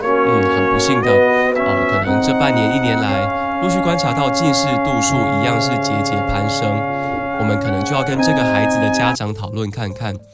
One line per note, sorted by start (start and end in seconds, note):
0.00 1.02 A#3
0.00 1.04 C#4
0.00 2.03 F#4
0.00 1.02 C#5
1.02 2.03 B3
1.02 1.54 B3
1.02 1.53 D#5
1.55 2.05 C#4
1.55 2.04 E5
2.03 3.07 C4
2.03 3.05 D#4
2.03 9.15 G#4
2.03 3.06 F#5
3.05 8.13 C#4
3.05 5.08 C#4
3.05 7.64 F5
5.08 7.12 C#3
7.13 8.15 C#4
7.64 8.15 F#5
8.14 9.15 C4
8.14 9.15 D#4
8.14 9.15 G#5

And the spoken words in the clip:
嗯，很不幸的哦，可能这半年一年来陆续观察到近视度数一样是节节攀升。我们可能就要跟这个孩子的家长讨论看看，